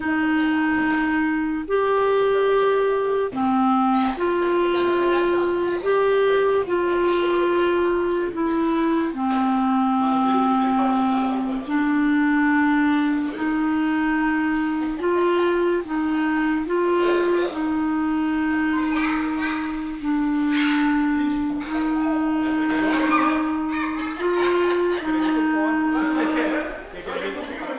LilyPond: \new Staff \with { instrumentName = "clarinet" } { \time 4/4 \tempo 4 = 72 dis'2 g'2 | c'4 f'2 g'4 | f'2 e'4 c'4~ | c'2 d'2 |
dis'2 f'4 dis'4 | f'4 dis'2. | d'2 dis'2~ | dis'4 f'4 dis'2 | }